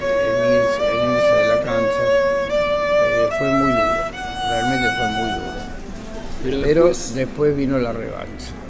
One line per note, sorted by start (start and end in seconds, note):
0.00 0.78 C#5
0.78 1.61 D5
1.66 2.49 C#5
2.49 3.30 D5
3.30 4.12 E5
4.12 5.78 F#5